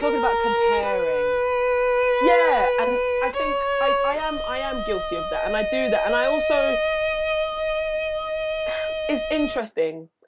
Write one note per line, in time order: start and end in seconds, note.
0.00 0.83 A#4
0.83 3.33 B4
3.33 4.16 C#5
4.19 9.59 D#5